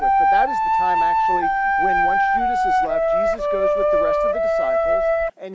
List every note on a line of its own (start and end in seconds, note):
0.00 0.46 G5
0.46 1.41 A5
1.41 2.38 G5
2.38 2.86 F#5
2.87 3.36 E5
3.37 4.32 D5
4.32 5.29 E5